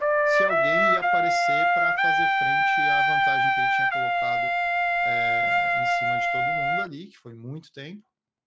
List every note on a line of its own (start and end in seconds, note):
0.00 0.49 D5
0.49 0.98 E5
1.01 1.97 F5
1.97 3.91 G5
3.91 6.86 F5